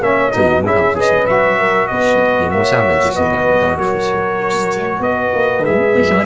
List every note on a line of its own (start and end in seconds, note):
0.00 0.31 A#3
0.00 0.31 C#4
0.00 0.34 C#5
0.00 0.31 E5
0.31 0.65 B3
0.31 0.62 D#4
0.31 0.65 F#4
0.31 0.62 D#5
0.65 1.28 C#4
0.65 0.94 E4
0.65 0.95 G#4
0.65 0.97 E5
0.94 1.26 G#4
0.94 1.58 B4
0.94 1.26 D#5
1.26 1.90 F#3
1.26 5.66 F#4
1.26 1.87 E5
1.58 1.89 A#4
1.87 2.51 B3
1.87 2.52 B4
1.87 2.50 D#5
2.50 3.14 A#3
2.50 3.12 C#5
2.50 3.13 E5
3.12 3.77 B3
3.12 3.75 B4
3.12 3.78 D#5
3.75 4.99 F#3
3.75 5.00 A#4
3.75 5.02 C#5
4.99 5.30 B3
4.99 6.24 B4
4.99 5.64 D#5
5.34 5.64 A#3
5.64 6.24 G#3
5.64 6.24 G#4
5.64 6.24 E5